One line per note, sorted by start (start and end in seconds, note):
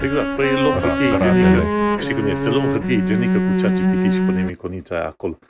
0.00 0.40 C#4
0.40 0.80 C4
0.80 1.20 C#4
1.20 1.58 F#3
1.58 1.98 G#3
2.01 2.81 C#3
2.81 4.49 F#3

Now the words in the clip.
Exact. Păi luăm ra- hârtie gradele. igienică. Știi cum este? Luăm hârtie igienică cu chat GPT și punem iconița aia acolo.